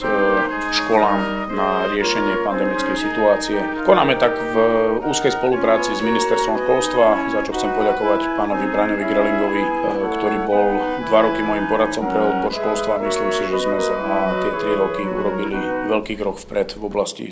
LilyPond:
<<
  \new Staff \with { instrumentName = "flute" } { \time 4/4 \tempo 4 = 120 c''4. cis''8 dis''2 | cis''4 c''4 ais'2~ | ais'2 fis''4 gis''4 | ais''4 gis''2 fis''4 |
gis''2 e''4 gis''4 | fis''2 gis''2 | fis''4 e''2 dis''4 | e''8 dis''8 cis''2 b'4 | }
  \new Staff \with { instrumentName = "oboe" } { \time 4/4 g'4 gis'4 ais'4 c''4 | ais'4 gis'2 g'8 f'8 | g'2 ais'4 cis''4~ | cis''4 dis''4 cis''4 b'4~ |
b'4 gis'2. | cis''4 b'2. | ais'4 b'4 cis''4 b'4~ | b'2~ b'8 ais'8 fis'4 | }
  \new Staff \with { instrumentName = "clarinet" } { \time 4/4 dis'2. gis'4 | f'4 dis'2.~ | dis'2. f'4 | fis'4. dis'8 e'4 fis'4 |
e'4 dis'4 e'2~ | e'4 dis'4 e'4 dis'4 | cis'4 gis'4 fis'2 | e'8 fis'8 gis'4 fis'8. e'16 dis'4 | }
  \new Staff \with { instrumentName = "bassoon" } { \time 4/4 c'8 ais8 gis4 g4 gis4 | ais4 c'8 cis'8 dis'2 | dis2 dis'4 cis'8 b8 | ais4 b4 cis'4 dis'4 |
e'4 c'4 cis'4 b4 | a4 b4 e2 | fis4 gis4 ais4 b8 ais8 | gis8 fis8 e4 fis4 b,4 | }
>>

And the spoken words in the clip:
e, školám na riešenie pandemickej situácie. Konáme tak v úzkej spolupráci s ministerstvom školstva, za čo chcem poďakovať pánovi Braňovi Grelingovi, e, ktorý bol dva roky môjim poradcom pre odbor školstva. Myslím si, že sme za tie tri roky roky urobili veľký krok vpred v oblasti